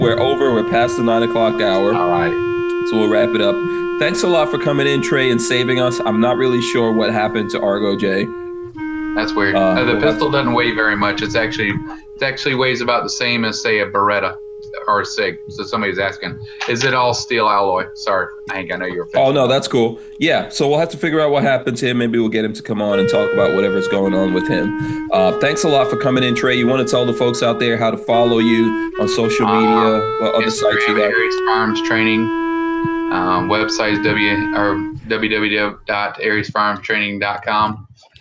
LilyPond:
\new Staff \with { instrumentName = "clarinet" } { \time 4/4 \tempo 4 = 55 f'1~ | f'1 | dis'2. gis'4~ | gis'1~ |
gis'1~ | gis'4 ais'4 dis'4 gis'4~ | gis'4.~ gis'16 fis'16 e'8 fis'16 gis'16 a'4 | gis'8 fis'8 e'2 dis'4 | }